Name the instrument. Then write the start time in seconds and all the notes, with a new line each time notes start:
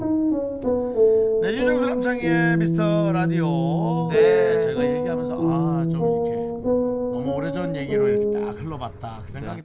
tuba
0.00 D#4
0.31 C#4
0.63 B3
0.94 A3
1.58 B3
2.21 E3
4.11 A3
4.75 B3
5.38 E3
5.99 A#3
6.64 B3
7.24 C#4
7.89 G#3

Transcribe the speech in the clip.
네, 윤정수 남창희의 미스터 라디오. 네. 예, 제가 얘기하면서, 아, 좀 이렇게, 너무 오래전 얘기로 이렇게 딱 흘러봤다. 그 생각이 네.